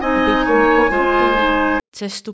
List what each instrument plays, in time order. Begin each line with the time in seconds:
0.00 bassoon C4, clarinet D#4, oboe D#5, flute G#5
0.45 bassoon A#3, oboe C#5
0.89 bassoon G#3, clarinet F4, oboe C5
1.36 clarinet D#4